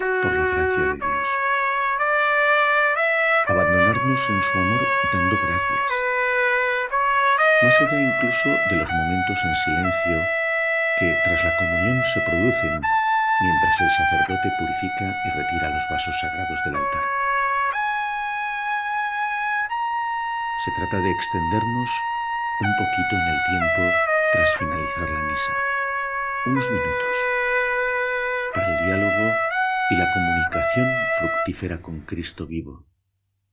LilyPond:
\new Staff \with { instrumentName = "trumpet" } { \time 4/4 \tempo 4 = 61 fis'4 cis''4 d''4 e''8 d''8 | cis''2 b'4 cis''8 dis''8 | e''4 fis''4 e''2~ | e''4 a''4 g''8 fis''4.~ |
fis''4 cis''4 gis''2 | ais''2. fis''4 | e''8 dis''8 cis''2 b'4~ | b'4 e''4 fis''4 e''4 | }